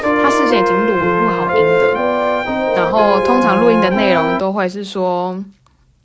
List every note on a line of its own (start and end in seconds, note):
0.00 0.26 D4
0.00 2.45 F4
0.00 0.98 A#4
0.00 0.51 D5
0.28 0.49 D#4
0.49 0.98 F4
0.49 1.48 C5
1.01 1.49 F3
1.01 1.26 A4
1.26 1.47 A#4
1.47 1.96 A3
1.47 1.96 C5
1.47 1.94 F5
1.94 2.45 B3
1.94 2.45 D5
1.94 2.92 G5
2.45 2.67 C4
2.45 2.94 D#4
2.45 4.15 C5
2.67 2.91 A#3
2.95 3.20 G#3
2.95 3.92 F4
2.95 3.90 G#5
3.20 3.42 G3
3.42 3.91 F3
3.90 4.40 C4
3.90 4.40 E4
3.90 4.39 G5
4.15 4.39 A#4